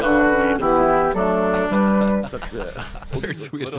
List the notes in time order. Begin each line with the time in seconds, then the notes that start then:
0.00 D3 D4 F#4 B4
0.31 C#4
0.59 E3 B3 E4 G4
1.13 F#3 A3 D4 A4
1.68 G3 B4